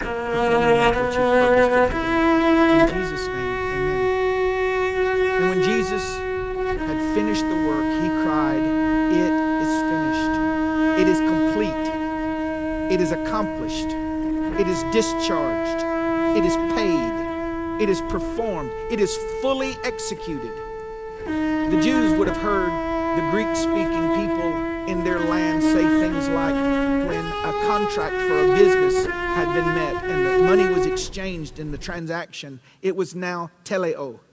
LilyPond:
\new Staff \with { instrumentName = "cello" } { \time 4/4 \tempo 4 = 62 ais4 b4 e'4 fis'4~ | fis'2. dis'4~ | dis'1~ | dis'2. e'4~ |
e'2. a'4~ | a'2 dis'4 e'4~ | e'2 dis'4 cis'4 | gis'4 fis'4 f'4 fis'4 | }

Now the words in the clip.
performing that which you've purposed it to do. In Jesus' name, amen. And when Jesus had finished the work, he cried, It is finished. It is complete. It is accomplished. It is discharged. It is paid. It is performed, it is fully executed. The Jews would have heard the Greek speaking people in their land say things like, when a contract for a business had been met and the money was exchanged in the transaction, it was now teleo.